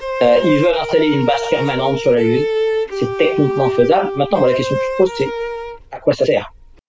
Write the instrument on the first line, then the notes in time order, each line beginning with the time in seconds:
violin
0.00 C5
0.73 A#4
2.16 A4
2.89 G4
4.33 C5
5.05 A#4